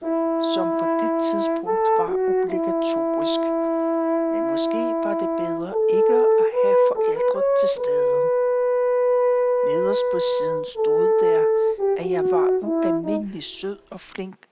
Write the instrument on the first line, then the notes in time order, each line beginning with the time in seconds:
horn
0.02 E4
1.65 A4
2.07 F#4
2.48 E4
5.71 A4
6.52 B4
6.95 A4
7.15 B4
7.34 C#5
7.76 B4
10.75 A4
11.78 G4
12.01 F#4
12.63 E4
13.03 D#4